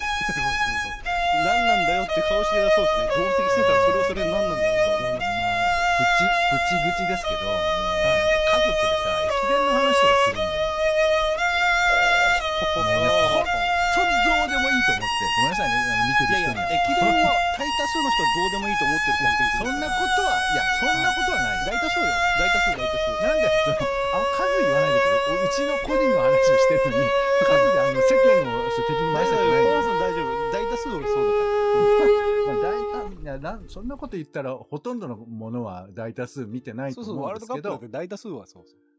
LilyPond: \new Staff \with { instrumentName = "violin" } { \time 4/4 \tempo 4 = 58 gis''4 f''4 dis''4 cis''4 | dis''4 f''2 dis''4~ | dis''4 cis''4 dis''4 f''4 | dis''4 f''4 fis''8 ais''8 gis''4 |
f''4 ais''4 gis''4 fis''4~ | fis''4 f''4 dis''4 cis''4~ | cis''4 c''4 cis''4 c''8 ais'8~ | ais'2 gis'2 | }